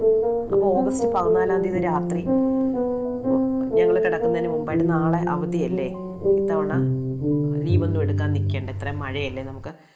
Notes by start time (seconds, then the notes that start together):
0.00 A3
0.22 A#3
0.50 G3
0.74 C4
0.99 A#3
1.23 A3
1.47 G3
1.75 F3
2.25 C4
2.73 B3
3.23 C4
3.71 A3
4.19 A#3
4.71 E3
5.20 F3
5.69 F#3
6.23 G3
6.71 C3
7.21 D3
7.68 G2